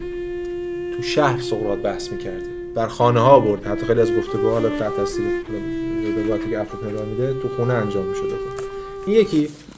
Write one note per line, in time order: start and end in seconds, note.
0.00 2.99 F4
2.99 3.59 D4
3.63 3.93 E4
3.96 4.26 F4
4.26 4.56 G4
4.57 4.84 D4
4.84 5.12 G4
5.12 5.43 F4
5.46 6.67 E4
6.68 9.39 G4